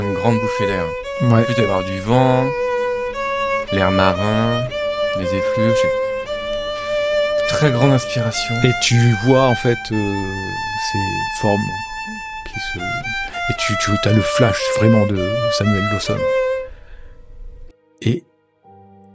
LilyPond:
\new Staff \with { instrumentName = "violin" } { \time 4/4 \tempo 4 = 115 b'2 cis''2 | b'2 cis''4 d''4 | dis''4 d''4 c''2 | d''1 |
f''4 g''2 a''4~ | a''1 | g''8 f''8 g''8 f''8 e''4 d''4 | c''4 d''4 e''8. d''16 c''4 | }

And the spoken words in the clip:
une grande bouffée d'air. Ouais. Il peut y avoir du vent, l'air marin, les effluves. J'ai très grande inspiration. Et tu vois en fait euh, ces formes qui se et tu tu as le flash vraiment de Samuel Lawson. Et